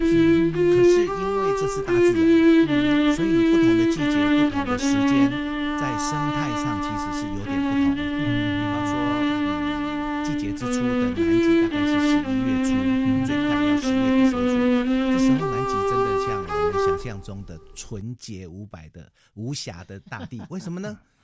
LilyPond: \new Staff \with { instrumentName = "viola" } { \time 4/4 \tempo 4 = 113 e'4 f'4 g'4. f'8 | e'4 d'4 e'4. d'8~ | d'8 cis'16 b16 cis'4 d'2~ | d'2 cis'4 d'4~ |
d'1 | b4 e'4 d'4 c'4~ | c'4 d'4 c'4 b4 | c'4 g'2 gis'8 g'8 | }